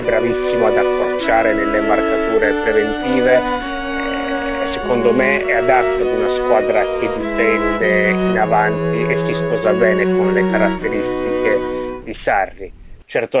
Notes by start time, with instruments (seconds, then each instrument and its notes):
0.00 cello B3, viola F#4, violin B4 D5
1.19 cello C#4, viola E4, violin E5
1.79 violin A4
2.40 cello D4, viola D4, violin F#5
3.00 cello B3, violin B4
3.60 cello A#3, viola C#4, violin C#5
4.80 cello G#3, viola F#4
5.40 cello A#3, violin E5
6.00 cello B3, violin B4 D#5
6.60 cello A#3
7.19 cello G#3, viola E4, violin E5
7.80 cello F#3, viola F#4, violin D#5
8.40 cello E3, viola G#4, violin C#5
9.61 cello F#3, viola F#4
10.21 violin A#4
10.49 viola E4
10.77 cello B2, viola D#4, violin F#4 B4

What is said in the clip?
bravissimo ad accorciare nelle marcature preventive. Eh, secondo me è adatto ad una squadra che difende in avanti e si sposa bene con le caratteristiche di Sarri. Certo